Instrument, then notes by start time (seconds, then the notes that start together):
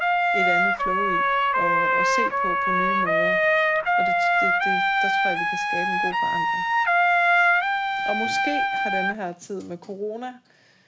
trumpet
0.00 F5
0.78 C#5
1.53 C5
2.30 C#5
3.05 D#5
3.85 F5
4.60 G5
5.35 G#5
6.12 A#5
6.86 F5
7.61 G5